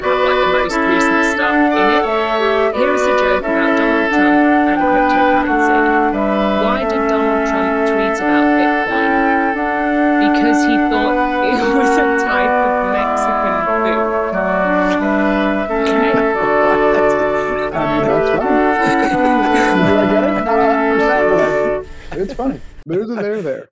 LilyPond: <<
  \new Staff \with { instrumentName = "flute" } { \time 4/4 \tempo 4 = 88 d''4 e''4 fis''4 e''4 | d''4 e''4 fis''4 g''4 | fis''4 e''2. | fis''4 g''4 fis''2~ |
fis''2 d''2 | cis''4 d''4 e''2 | d''2 e''4 fis''4~ | fis''4 e''4.~ e''16 d''4~ d''16 | }
  \new Staff \with { instrumentName = "oboe" } { \time 4/4 b'4 a'4. d''8 cis''4 | b'4 a'2 b'4 | fis'4 b'4 a'2~ | a'1 |
b'4 fis'2 e'4~ | e'4 fis'4 b'4 a'4~ | a'2 cis''8 b'8 a'4 | b'2 a'2 | }
  \new Staff \with { instrumentName = "clarinet" } { \time 4/4 fis'4 e'4 d'8 a'4 g'8 | fis'4 e'4 d'2~ | d'2 cis'2 | d'4 e'4 d'2~ |
d'4 cis'4 b2 | a4. d'4. cis'4 | fis'2 a'8 g'8 fis'8 e'8 | d'2 cis'4 fis'4 | }
  \new Staff \with { instrumentName = "bassoon" } { \time 4/4 b4 cis'4 d'4 a4 | b4 cis'4 d'4 b4 | a4 g4 a2 | d'4 cis'4 d'2 |
b4 ais4 b4 gis4 | a4 fis4 g4 a4 | d2 a4 d'8 cis'8 | b8 a8 g4 a4 d4 | }
>>